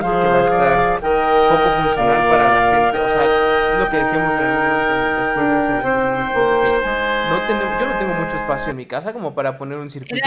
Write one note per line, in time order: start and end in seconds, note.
0.00 0.99 F3
0.00 1.00 G#4
0.00 0.50 C5
0.00 0.97 F5
0.50 0.99 D5
1.01 1.96 D#3
1.01 3.90 A#4
1.01 1.96 D#5
1.01 1.96 G5
1.96 2.91 A#2
1.96 2.92 D5
1.96 2.91 F5
2.91 3.88 D#3
2.91 3.90 D#5
2.91 6.78 G5
3.90 8.72 D#4
3.90 5.35 D#4
3.90 5.83 A#4
5.35 5.82 D4
5.82 6.30 C4
5.82 8.72 C5
6.34 6.82 A#3
6.81 8.72 G#3
6.81 8.72 G#5